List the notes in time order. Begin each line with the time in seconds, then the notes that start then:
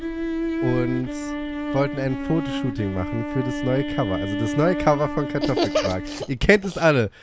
0.00 E4
1.05 D4
2.07 C#4
2.76 D4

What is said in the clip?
Und wollten ein Fotoshooting machen für das neue Cover. Also das neue Cover von Kartoffelquark. Ihr kennt es alle.